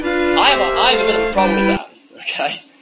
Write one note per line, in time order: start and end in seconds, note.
0.00 0.45 D4
0.00 0.45 F4
0.00 0.44 B4
0.00 0.46 F5
0.45 0.68 C4
0.45 0.87 G4
0.45 1.34 C5
0.45 0.91 E5
0.68 0.87 A#3
0.87 1.31 A3
0.87 1.32 A4
0.87 1.35 F5
1.34 1.77 G3
1.34 1.56 D4
1.34 1.77 B4
1.34 1.77 G5
1.58 1.77 E4